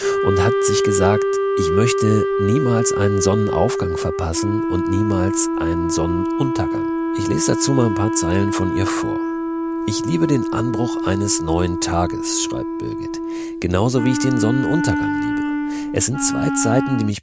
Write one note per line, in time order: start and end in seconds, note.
0.00 4.29 G4
4.29 13.93 E4
13.93 16.08 D4
16.09 17.11 C#4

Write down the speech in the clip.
und hat sich gesagt, ich möchte niemals einen Sonnenaufgang verpassen und niemals einen Sonnenuntergang. Ich lese dazu mal ein paar Zeilen von ihr vor. Ich liebe den Anbruch eines neuen Tages, schreibt Birgit, genauso wie ich den Sonnenuntergang liebe. Es sind zwei Zeiten, die mich